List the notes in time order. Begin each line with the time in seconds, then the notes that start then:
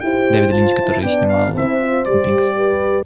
0.00 E4 G4 C5 G5
0.51 F4 A5
0.81 E4
1.01 B3 D4 D5 G5
1.28 F5
1.53 C4 E4 C5 E5
1.79 F4
2.04 G3 G4 D5
2.56 B4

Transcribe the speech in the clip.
Дэвида Линча, который снимал Twin Peaks.